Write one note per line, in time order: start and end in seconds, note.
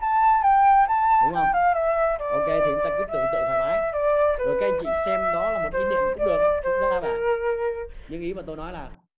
0.00 0.42 A5
0.42 0.86 G5
0.87 1.32 A5
1.34 1.53 G5
1.53 1.74 F5
1.74 2.18 E5
2.19 3.07 D5
3.07 3.92 E5
3.92 4.37 D5
4.38 4.82 B4
4.83 5.72 E5
5.72 6.16 C5
6.18 6.62 D5
6.63 7.02 C5
7.02 7.90 A#4